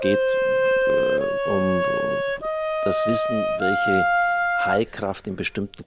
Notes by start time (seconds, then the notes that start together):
0.00 C5
1.18 C#5
2.41 D#5
3.59 F5